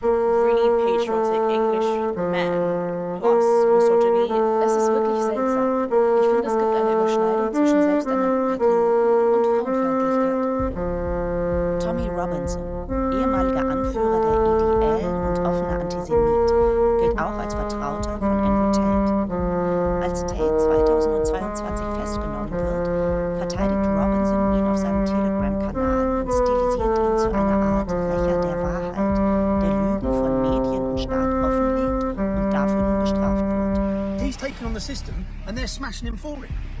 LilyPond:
\new Staff \with { instrumentName = "bassoon" } { \time 4/4 \tempo 4 = 56 ais4 a4 f4 ais4 | a4 c'8 ais8 a4 d'8 c'8 | ais4 c'4 f2 | c'4 a4 f4 ais4 |
gis4 g4 f4 dis4 | gis4 f4 g2 | c'8 b8 a8 g8 f4 g4 | c4 c'4 g2 | }